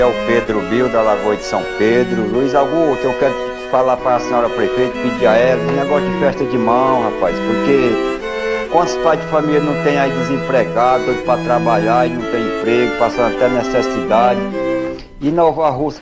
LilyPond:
<<
  \new Staff \with { instrumentName = "violin" } { \time 4/4 \tempo 4 = 128 dis''4 e''2 fis''4~ | fis''4 dis''2.~ | dis''8 b'4 dis''4 e''8 dis''8 cis''8~ | cis''4. b'2 e''8~ |
e''4. fis''4 dis''4 e''8~ | e''2. fis''4 | gis''2 e''4 f''4 | g''8 f''8 e''4 d''4 c''4 | }
  \new Staff \with { instrumentName = "violin" } { \time 4/4 c''4 cis''2.~ | cis''4 b'2.~ | b'8 fis'4 b'2~ b'8~ | b'8 ais'4 fis'2 b'8~ |
b'8 g'4 c''4 b'4.~ | b'1~ | b'2 a'2 | g'1 | }
  \new Staff \with { instrumentName = "viola" } { \time 4/4 gis'2. fis'4~ | fis'1~ | fis'8 dis'4 fis'4 b4 gis'8~ | gis'8 fis'8 e'8 dis'2 e'8~ |
e'4. a'4 fis'4 gis'8~ | gis'2. fis'4 | e'2. d'4~ | d'4 c'4 b4 e'4 | }
  \new Staff \with { instrumentName = "cello" } { \time 4/4 gis4 cis'4 b4 ais4 | fis4 b2.~ | b8 b,4 b8 ais8 gis8 fis8 e8~ | e8 fis4 b,4 a4 g8~ |
g8 c'4 a4 b4 e8~ | e2.~ e16 dis8. | e2 cis'4 d'4 | b4 c'4 g4 c4 | }
>>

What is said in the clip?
é o Pedro Bil, da Lagoa de São Pedro. Luiz Augusto, eu quero falar para a senhora prefeita, pedir a ela, negócio de festa de mão, rapaz, porque quantos pais de família não tem aí desempregado, doido para trabalhar e não tem emprego, passando até necessidade. E Nova Rússia